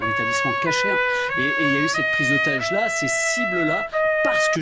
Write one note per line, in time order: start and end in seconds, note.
0.00 0.65 C#5
0.65 1.29 B4
1.29 1.94 C#5
1.94 2.59 D#5
2.59 3.90 E5
3.92 4.56 D#5